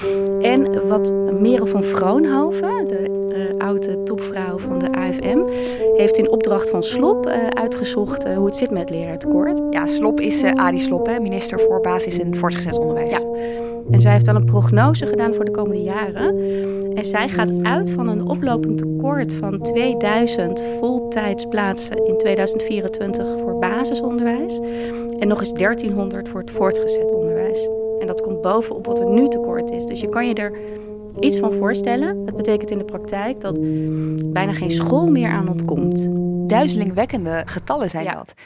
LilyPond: \new Staff \with { instrumentName = "tuba" } { \time 4/4 \tempo 4 = 52 g1 | c'8 b8 a4 b4 cis'4 | d'4 c'8 ais8 a8 f8 ais4 | ais,4 gis4 g4 f4 |
dis4 ais2 a4 | ais2. a4~ | a4 ais4 gis4 g4 | gis4 dis4 e4 f4 | }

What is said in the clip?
En wat Merel van Vroonhoven, de uh, oude topvrouw van de AFM, heeft in opdracht van Slop uh, uitgezocht uh, hoe het zit met het leraartekort. Ja, Slop is Arie Slop, hè, minister voor basis- en voortgezet onderwijs. Ja, en zij heeft dan een prognose gedaan voor de komende jaren. En zij gaat uit van een oplopend tekort van 2000 voltijdsplaatsen in 2024 voor basisonderwijs. En nog eens 1300 voor het voortgezet onderwijs. En dat komt bovenop wat er nu tekort is. Dus je kan je er iets van voorstellen. Dat betekent in de praktijk dat bijna geen school meer aan ontkomt. Duizelingwekkende getallen zijn dat.